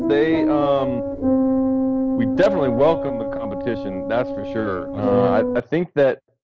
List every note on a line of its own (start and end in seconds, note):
0.00 0.29 E4
0.32 0.58 D#4
0.58 1.17 C#4
1.21 2.35 C4
2.35 5.00 C#4
5.02 5.60 B3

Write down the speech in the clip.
They um, we definitely welcome the competition. That's for sure. Uh, I, I think that